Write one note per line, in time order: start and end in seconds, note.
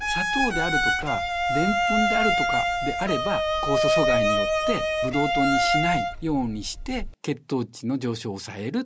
0.00 0.50 G#5
0.50 1.01 F#5
1.06 3.07 F5
3.07 5.10 D#5
5.12 6.14 F5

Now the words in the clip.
砂糖であるとか、でんぷんであるとかであれば、酵素阻害によってブドウ糖にしないようにして血糖値の上昇を抑える。